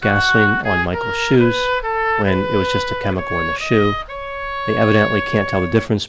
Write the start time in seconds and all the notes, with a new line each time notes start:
0.01 F#4
0.64 G#4
0.92 A#4
1.39 B4
1.82 A4
2.25 B4
3.17 C#5
3.59 D#5
4.08 C#5